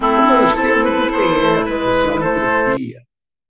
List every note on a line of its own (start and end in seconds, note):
0.00 0.27 A3
0.00 0.52 C4
0.00 0.56 E4
0.00 1.68 A4
0.28 0.55 B3
0.52 1.11 C4
0.52 2.74 E4
0.52 0.84 A4
0.84 1.11 B4
1.11 1.40 B3
1.11 1.65 C5
1.40 1.68 A3
1.65 2.23 G#3
1.65 2.20 B4
1.65 2.23 B4
2.20 2.77 A3
2.20 2.75 A4
2.20 2.77 C5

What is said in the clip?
Como a esquerda do PS, da social-democracia,